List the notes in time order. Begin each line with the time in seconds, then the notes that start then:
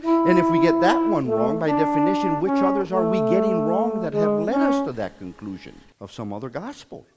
0.00 E4
1.21 A3
1.63 D4
2.42 C#4
2.87 A3
4.09 G#3
4.48 C#4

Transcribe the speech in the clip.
And if we get that one wrong, by definition, which others are we getting wrong that have led us to that conclusion of some other gospel?